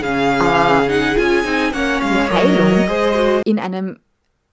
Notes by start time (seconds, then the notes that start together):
0.00 C#3 C#4 G#4 F5
0.88 D#4 F#5
1.15 C#4 F4 G#5
1.44 C4 D#4
1.72 A#3 C#4 C#5 F#5
2.01 G#3 F5
2.29 F#3 A#4 D#5
2.86 G#3 G#4 C5
3.14 F#4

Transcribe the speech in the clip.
äh, die Heilung in einem,